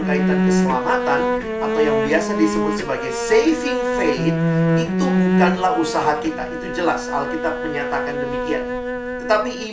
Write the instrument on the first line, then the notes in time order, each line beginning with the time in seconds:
cello
0.00 F#3
0.72 B3
1.42 A3
2.10 G#3
2.82 A#3
3.48 B3
4.16 E3
4.87 F#3
5.55 A#3
6.27 B3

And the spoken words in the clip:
kaitan keselamatan atau yang biasa disebut sebagai saving faith, itu bukanlah usaha kita. Itu jelas Alkitab menyatakan demikian. Tetapi